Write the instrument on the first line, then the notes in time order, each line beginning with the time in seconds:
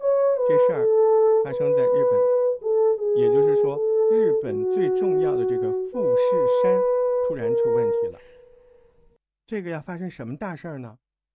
horn
0.00 C#5
0.36 B4
0.73 A4
1.48 B4
2.61 A4
2.97 G#4
3.72 A4
4.45 F#4
5.93 B4
7.40 A#4